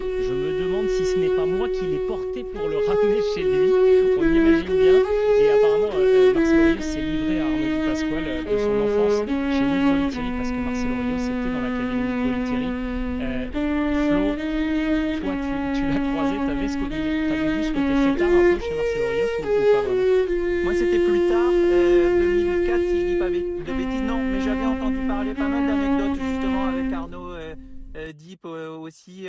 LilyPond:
\new Staff \with { instrumentName = "viola" } { \time 4/4 \tempo 4 = 71 fis'2. gis'4 | fis'4 e'8 fis'8 gis'4 fis'8 e'8 | dis'2 gis4 cis'4 | b1 |
d'4 dis'4 cis'2 | dis'4 cis'8 f'8 ais'4 gis'8 fis'8 | f'1 | c'2 cis'4 c'4 | }